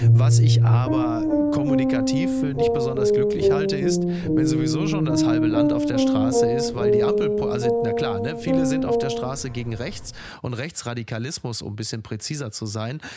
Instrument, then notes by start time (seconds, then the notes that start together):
tuba
0.00 A#2
0.86 D#4
1.29 D4
1.66 C4
2.57 A#3
2.95 G#3
3.40 G3
3.80 F3
4.24 D#3
5.08 D#4
5.53 D4
5.92 C4
6.31 A#3
6.78 G#3
7.61 A#3
8.46 C4
8.87 A#3